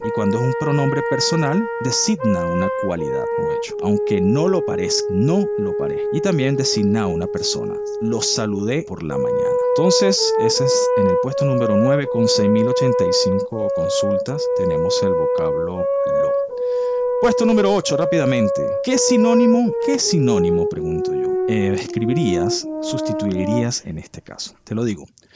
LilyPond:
\new Staff \with { instrumentName = "horn" } { \time 4/4 \tempo 4 = 81 ais'2. c''4 | ais'4 gis'2.~ | gis'1~ | gis'16 b'4. a'8 b'4 cis''8.~ |
cis''16 b'2 cis''4 b'8.~ | b'4~ b'16 cis''4 b'4.~ b'16 | cis''4. b'4 ais'8 gis'4 | fis'4. f'4 dis'4 d'8 | }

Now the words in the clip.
Y cuando es un pronombre personal, designa una cualidad o hecho. Aunque no lo parezca, no lo parezca. Y también designa a una persona. Lo saludé por la mañana. Entonces, ese es en el puesto número 9 con 6.085 consultas. Tenemos el vocablo lo. Puesto número 8, rápidamente. ¿Qué sinónimo? ¿Qué sinónimo? Pregunto yo. Eh, escribirías, sustituirías en este caso. Te lo digo.